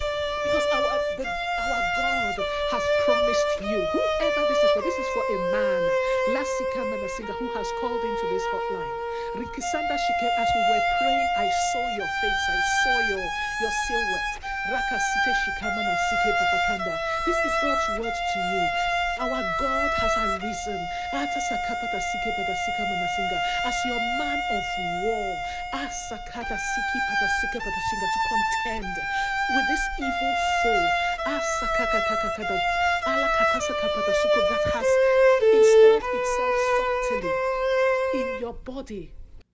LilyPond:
\new Staff \with { instrumentName = "violin" } { \time 4/4 \tempo 4 = 50 d''4 f''4 d''4 dis''8 d''8 | c''2 ais'2 | f''2 g''4 gis''4 | g''4 f''4 e''4 f''4 |
e''4 f''2.~ | f''2 g''4 a''4 | g''4 f''4 e''4 f''8 e''8 | d''4 c''8 a'8 b'4 c''4 | }